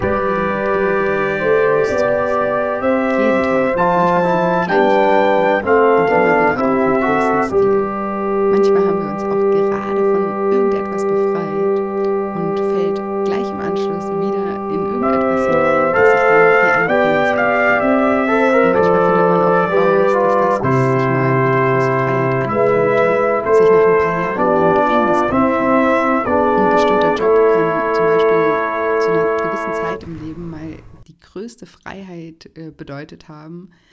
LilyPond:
<<
  \new Staff \with { instrumentName = "trumpet" } { \time 4/4 \tempo 4 = 64 d''2. e''4 | a''4 g''4 f''4 e''4 | d''1~ | d''1 |
e''4 f''4 g''8 f''8 e''4 | d''2 c''2 | e''4 c''4 d''4 e''4 | d''4 cis''2. | }
  \new Staff \with { instrumentName = "horn" } { \time 4/4 b'4. c''8 d''4 c''4~ | c''4 b'4 a'4 g'8 a'8 | b'1~ | b'1 |
c''2 d''4. c''8~ | c''4 b'4 g'2 | b'4 a'4 g'8 f'8 e'4 | gis'4 a'2. | }
  \new Staff \with { instrumentName = "trombone" } { \time 4/4 g'1 | f'8 e'8 d'4 c'8 d'8 e'8 fis'8 | g'1~ | g'1~ |
g'4 a'4 g'4. a'16 ais'16 | a'4 g'8 f'8 e'2~ | e'2 d'4 c'4 | d'4 e'2. | }
  \new Staff \with { instrumentName = "tuba" } { \time 4/4 g4. a8 b4 c'4 | f4 g4 a8 b8 c'4 | g1~ | g1 |
c'8 b8 a4 b4 c'4 | f4 g4 c2 | gis4 a4 b4 c'4 | b4 a2. | }
>>